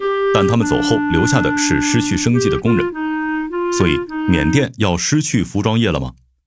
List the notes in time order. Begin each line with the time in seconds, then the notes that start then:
0.00 G4
0.57 D4
2.31 G4
2.63 F4
2.91 D#4
3.49 F4
4.06 D#4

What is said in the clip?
但他们走后留下的是失去生计的工人。所以，缅甸要失去服装业了吗？